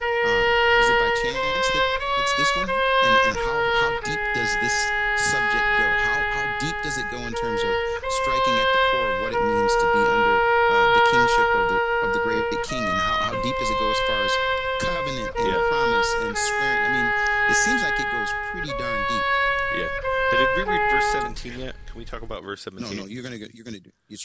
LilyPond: \new Staff \with { instrumentName = "oboe" } { \time 4/4 \tempo 4 = 90 ais'2 c''4 cis''4 | c''4 ais'4 gis'2~ | gis'2. ais'4 | c''2 ais'2~ |
ais'2. dis''4 | c''2. ais'4~ | ais'8 gis'2.~ gis'8 | cis''2 c''4 gis'4 | }